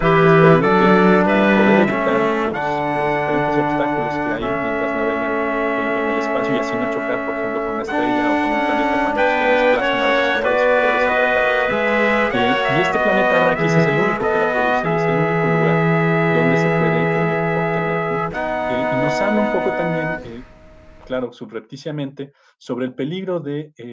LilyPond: <<
  \new Staff \with { instrumentName = "trumpet" } { \time 4/4 \tempo 4 = 95 b'4 d''4 e''2 | fis''2. e''4~ | e''1~ | e''8 fis''2 g''4 fis''8~ |
fis''8 d''4 dis''4 e''4 fis''8 | e''8 dis''4 e''4 dis''4 e''8~ | e''1~ | e''4 fis''2. | }
  \new Staff \with { instrumentName = "clarinet" } { \time 4/4 g'4 a'4 b'4 a'4~ | a'1~ | a'1~ | a'2~ a'8 b'4 cis''8~ |
cis''8 b'2. cis''8~ | cis''8 b'2.~ b'8~ | b'1~ | b'1 | }
  \new Staff \with { instrumentName = "trombone" } { \time 4/4 e'4 d'2 cis'4 | d'2. cis'4~ | cis'1~ | cis'8 d'2. cis'8~ |
cis'8 fis'2 gis'4 fis'8~ | fis'4. gis'4 a'8 fis'8 gis'8~ | gis'1~ | gis'4 dis'2. | }
  \new Staff \with { instrumentName = "cello" } { \time 4/4 e4 fis4 g4 a4 | d2. a4~ | a1~ | a8 d'4 cis'4 b4 ais8~ |
ais8 b4. ais8 gis4 ais8~ | ais8 b4 e8 gis8 b4 e8~ | e1~ | e4 b2. | }
>>